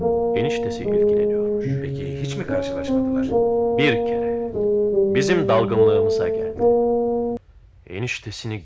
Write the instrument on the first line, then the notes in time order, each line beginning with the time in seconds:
tuba
0.00 A#3
0.84 G#3
1.64 C#3
2.48 C#4
2.87 C4
3.30 A#3
4.54 G#3
4.92 G3
5.73 A3
6.58 A#3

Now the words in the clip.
Eniştesi ilgileniyormuş. Peki hiç mi karşılaşmadılar? Bir kere bizim dalgınlığımıza geldi. Eniştesini